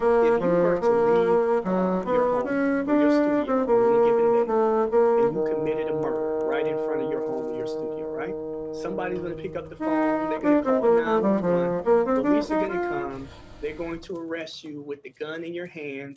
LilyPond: \new Staff \with { instrumentName = "bassoon" } { \time 4/4 \tempo 4 = 147 ais4 f4 ais2 | fis4 b4 cis'4 d'4~ | d'8 c'8 ais2 a4 | ais4 dis2.~ |
dis1~ | dis1 | dis'4. d'8 c'8 ais8 a8 g8 | f4 ais8 c'8 d'8 dis'8 f'4 | }